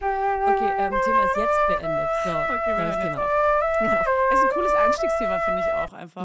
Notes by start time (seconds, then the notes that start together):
0.01 G4
0.91 C5
1.33 D5
1.82 E5
3.16 D5
3.61 E5
4.06 C5
4.51 D5
4.97 E5